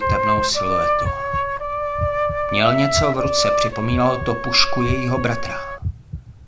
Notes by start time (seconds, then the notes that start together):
0.00 C5
0.54 D5
1.06 C#5
1.59 D5
2.62 E5
3.17 D5
3.71 C#5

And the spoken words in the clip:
temnou siluetu. Měl něco v ruce, připomínalo to pušku jejího bratra.